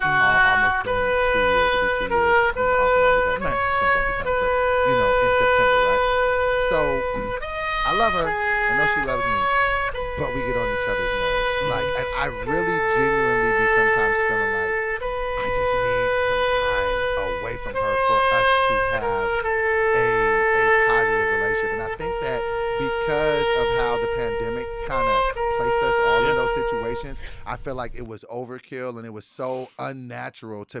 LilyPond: \new Staff \with { instrumentName = "oboe" } { \time 4/4 \tempo 4 = 71 fis'4 b'4. ais'8 b'4 | cis''4 b'2.~ | b'8. dis''4 gis'4 cis''4 b'16~ | b'2~ b'8. a'4~ a'16~ |
a'4.~ a'16 b'2~ b'16~ | b'4 c''4. ais'8 a'4~ | a'2 ais'2~ | ais'4. c''8 ais'2 | }